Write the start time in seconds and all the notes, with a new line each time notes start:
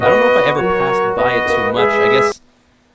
0.00 B3 F#4 B4 D#5
0.56 F#3 A#4 C#5
1.16 B3 B4 D#5
1.47 A#3
1.76 G#3 G#4 E5